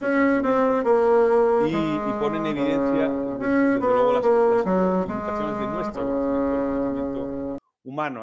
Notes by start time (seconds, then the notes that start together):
0.01 C#4
0.42 C4
0.83 A#3
1.72 G#3
2.54 C#3
3.39 C#4
3.80 B3
4.22 A#3
4.64 F#3
5.07 G#3
5.93 C#3